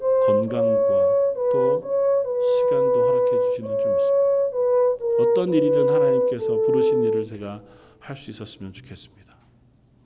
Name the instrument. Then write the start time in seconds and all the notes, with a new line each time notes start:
horn
0.00 C5
0.47 C#5
1.35 B4
1.82 C#5
2.24 B4
3.62 C#5
4.52 B4
5.00 A#4
5.46 B4
6.38 A4